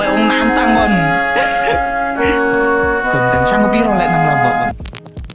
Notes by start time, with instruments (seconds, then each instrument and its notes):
0.00 bassoon C4, clarinet D#4, oboe G#4, flute G#5
0.46 flute F#5
0.88 clarinet C#4, bassoon C#4, flute F5
2.14 bassoon A#3, oboe F#4, flute C#5
3.01 clarinet B3, bassoon B3, flute D#5
3.87 bassoon G#3, oboe G#4, flute F5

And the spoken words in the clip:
koyo wong nantang kon. Gondeng sanggup piro lek nang Lombok kon?